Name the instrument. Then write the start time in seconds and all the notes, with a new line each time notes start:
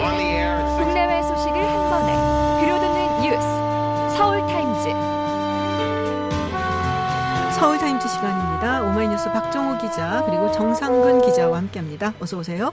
trombone
0.00 D4
6.52 F#4
8.71 E4
10.09 D#4
10.85 B3